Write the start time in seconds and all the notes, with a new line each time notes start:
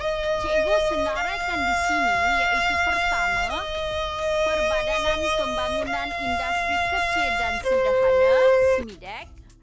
0.00 D#5
1.16 F5
3.49 D#5
5.86 F5
7.63 C5